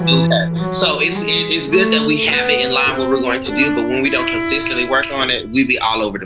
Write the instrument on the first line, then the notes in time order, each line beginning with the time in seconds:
double bass
0.00 E3
0.58 F#3
1.14 G#3
1.72 A3
2.31 B3
2.88 C4
3.48 D4
4.04 E4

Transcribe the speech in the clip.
Okay, so it's it, it's good that we have it in line what we're going to do, but when we don't consistently work on it, we be all over the